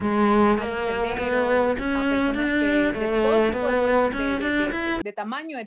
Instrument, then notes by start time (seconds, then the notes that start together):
cello
0.01 G#3
0.57 A#3
1.18 B3
1.78 C#4
2.34 D4
2.94 A3
3.53 B3
4.13 C#4
4.41 D4
4.71 E4